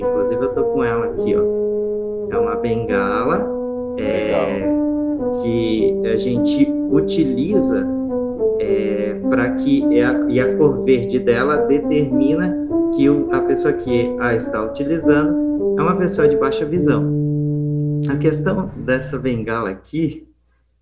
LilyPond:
\new Staff \with { instrumentName = "tuba" } { \time 4/4 \tempo 4 = 104 b4 ais4 gis2 | ais4 b2 cis'4 | d'4 b4 g4 d'4 | g4 c'4 b8 a8 g4 |
c'4 d'4 g2 | ais8 c'8 d'4 e'4 f'4 | b4 cis'4 d'4 g4 | a4 d2. | }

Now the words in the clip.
Inclusive, eu estou com ela aqui, ó. É uma bengala é, que a gente utiliza é, para que é a, e a cor verde dela determina que o, a pessoa que a está utilizando é uma pessoa de baixa visão. A questão dessa bengala aqui,